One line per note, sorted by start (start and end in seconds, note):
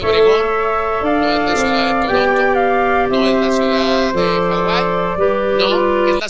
0.01 1.00 A3
0.01 2.07 A4
0.01 1.04 C#5
0.01 1.05 E5
1.00 1.52 D4
1.00 3.11 D5
1.00 2.07 F5
1.56 2.07 C4
2.07 3.10 B3
2.07 4.13 G4
2.07 2.55 G5
2.55 3.06 F5
3.09 4.13 C4
3.09 5.18 C5
3.09 4.13 E5
4.13 5.16 F3
4.13 5.17 A4
4.13 6.20 D5
5.17 6.20 G3
5.17 5.69 G4
5.17 6.20 B4
5.69 6.20 F4